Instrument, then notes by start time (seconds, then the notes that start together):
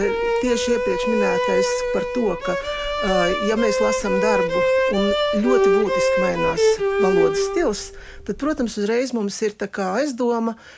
violin
0.00 A#4
0.44 B4
2.40 C#5
2.63 D5
3.55 C5
4.04 B4
4.48 C5
4.93 D5
5.43 G4
5.86 C5
6.35 B4
6.55 A4
6.78 G4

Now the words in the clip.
Tieši iepriekš minētais par to, ka, ja mēs lasām darbu un ļoti būtiski mainās valodas stils, tad, protams, uzreiz mums ir aizdoma,